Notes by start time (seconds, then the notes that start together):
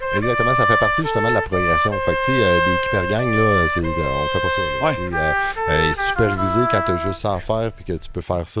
0.00 C5
0.21 D5
1.03 A4
1.52 D5
1.91 C5
3.17 D5
3.83 C5
5.11 G4
5.55 A4
5.96 G4
6.15 F4
6.36 E4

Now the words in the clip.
Exactement, ça fait partie justement de la progression. Fait que, tu sais, euh, des hyper gangs, là, c'est, euh, on fait pas ça. Là, Ouais. Euh, euh, superviser quand tu as juste ça à faire, puis que tu peux faire ça